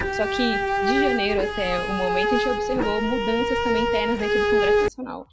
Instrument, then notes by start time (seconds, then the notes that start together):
cello
0.00 G4
1.39 G#4
2.82 A#4
4.20 G#4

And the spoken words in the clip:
Só que de janeiro até o momento a gente observou mudanças também internas dentro do Congresso Nacional.